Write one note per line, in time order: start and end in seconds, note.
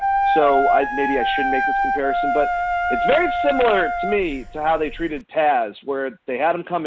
0.00 0.40 G5
0.40 0.79 F5
0.79 1.19 G#5
1.19 1.99 G5
2.01 4.21 F5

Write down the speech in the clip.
So I maybe I shouldn't make this comparison, but it's very similar to me to how they treated Taz, where they had him come